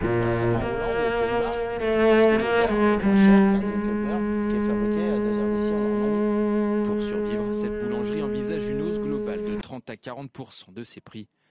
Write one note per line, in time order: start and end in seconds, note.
0.02 0.61 A#2
0.61 1.80 A#3
1.80 2.40 A3
2.40 2.68 A#3
2.68 2.98 G#3
3.02 3.59 G3
3.59 9.59 G#3